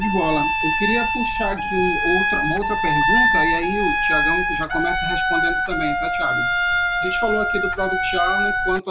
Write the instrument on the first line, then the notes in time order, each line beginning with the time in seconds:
oboe
0.00 A5
1.57 G#5
2.61 A5
3.62 G#5
4.69 F#5
5.69 F5
7.77 F#5